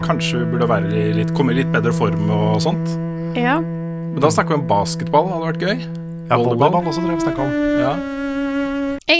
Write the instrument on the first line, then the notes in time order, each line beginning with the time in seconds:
cello
0.00 E3
6.82 E4
7.36 D4
7.90 C#4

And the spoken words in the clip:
kanskje vi burde være litt, komme i litt bedre form og sånt. Ja. Men da snakker vi om basketball, hadde vært gøy. Ja, volleyball. volleyball også, tror jeg vi snakka om. Ja. Jeg